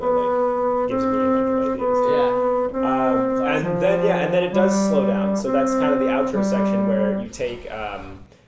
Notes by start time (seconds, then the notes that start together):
0.00 B3
0.88 C4
1.78 B3
2.72 C4
3.62 F3
4.52 G3
5.44 C4
6.33 G3